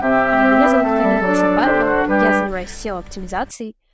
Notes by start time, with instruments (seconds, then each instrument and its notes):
0.00 bassoon C3, clarinet C4, oboe G4, flute E5
0.40 bassoon C4
0.62 bassoon B3
0.83 bassoon A3, oboe A4
1.02 bassoon G3
1.20 bassoon F#3, clarinet D4, flute D5
1.63 bassoon D3, oboe G4, flute C5
1.86 oboe F#4
2.06 bassoon G3, oboe G4, flute B4